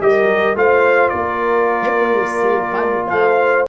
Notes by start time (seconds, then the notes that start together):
0.00 G3 G4 A#4 D#5
0.55 A3 F4 C5 F5
1.08 A#3 A#4 D5
3.09 A3 C5 F5